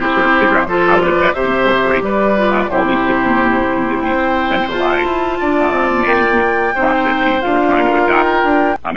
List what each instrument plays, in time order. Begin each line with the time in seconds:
0.00 bassoon C4, clarinet E4, oboe G4, flute C5
0.66 bassoon F3, clarinet F4, oboe A4
1.00 oboe B4, flute D5
1.33 bassoon C3, clarinet G4, oboe C5, flute E5
2.01 bassoon G3, oboe B4, flute D5
2.36 clarinet F4
2.69 bassoon C3, clarinet E4, oboe G4, flute C5
4.01 bassoon C4, oboe C5, flute G5
4.70 bassoon F4, clarinet F4, flute A5
5.04 bassoon E4
5.40 bassoon D4, oboe D5
5.71 bassoon C4
6.05 bassoon A#3, flute G5
6.74 bassoon C4, clarinet D#4, oboe C5
7.41 bassoon D4, clarinet F4, flute F5
7.77 oboe A#4
8.09 bassoon D#4, flute G5
8.43 bassoon D4